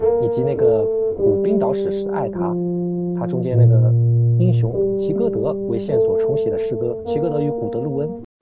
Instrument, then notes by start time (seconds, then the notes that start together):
tuba
0.00 A#3
0.57 A3
1.18 G3
2.34 F3
3.51 A#2
4.73 G3
5.88 A3
7.05 A#3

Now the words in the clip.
以及那个古冰岛史诗《艾达》，它中间那个英雄齐戈德为线索重写的诗歌《齐戈德与古德鲁恩》，